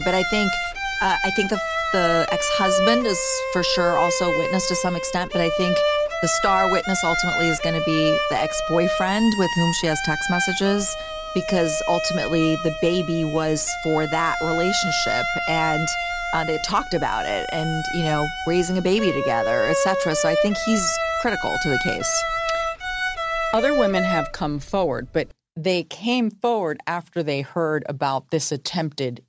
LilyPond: \new Staff \with { instrumentName = "violin" } { \time 4/4 \tempo 4 = 79 f''4 g''4 e''4 d''4 | c''2. d''4 | e''4 f''4 d''4 dis''4 | ais''4 g''4 dis''2~ |
dis''2 f''2~ | f''2 fis''2~ | fis''4 cis''4. d''8 e''4 | fis''4 e''4 fis''8 e''8 d''8 e''8 | }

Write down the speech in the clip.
But I think uh, I think the the ex-husband is for sure also witness to some extent, but I think the star witness ultimately is going to be the ex-boyfriend with whom she has text messages because ultimately the baby was for that relationship and uh, they talked about it and, you know, raising a baby together, etc. So I think he's critical to the case. Other women have come forward, but they came forward after they heard about this attempted